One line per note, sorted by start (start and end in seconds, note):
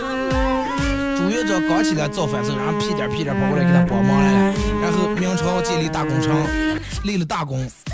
0.00 0.65 C4
0.67 1.31 C#4
1.31 1.95 D#4
1.95 3.24 G#3
3.27 3.54 G3
3.54 3.86 F3
3.89 4.52 G3
4.52 5.17 G#3
5.19 5.84 A#3
5.84 6.44 D#3
6.44 6.76 D#4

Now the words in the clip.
朱元璋刚起来造反之后，然后屁颠屁颠跑过来给他帮忙来了。然后明朝建立大工程，立了大功，